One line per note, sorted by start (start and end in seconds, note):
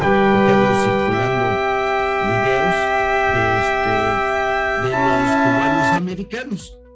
0.00 1.10 G3
0.00 4.91 G4
0.00 1.11 B4
0.00 4.91 G5
1.10 4.92 C4
1.10 5.98 E5
4.91 5.98 C#4
4.91 5.98 E4
4.91 5.98 A5